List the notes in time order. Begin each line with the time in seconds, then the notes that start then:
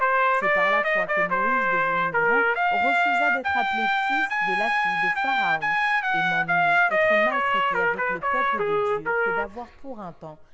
0.00 C5
0.41 D5
0.83 D#5
1.08 D5
1.29 C5
2.13 A#4
2.55 F5
3.43 G5
4.29 G#5
5.15 G5
5.60 G#5
6.02 F#5
6.47 F5
6.90 D#5
7.31 C#5
7.74 A#4
7.97 B4
8.22 C#5
8.58 G#4
9.05 A#4